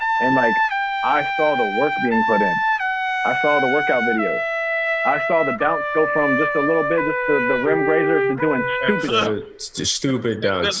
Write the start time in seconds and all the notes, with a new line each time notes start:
0.00 A5
0.70 G5
2.10 A5
2.79 F#5
4.18 E5
5.59 D5
6.97 B4
7.66 G4
8.38 B4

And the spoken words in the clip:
and like I saw the work being put in. I saw the workout videos. I saw the bounce go from just a little bit, just the, the rim grazer to doing stupid, It's just stupid dunks.